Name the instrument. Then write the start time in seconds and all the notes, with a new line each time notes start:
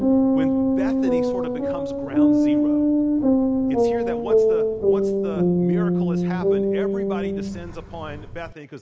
tuba
0.00 C4
1.05 B3
1.58 C#4
2.13 D4
3.21 C4
3.74 A#3
4.27 A3
4.82 G3
5.35 F3
6.41 G3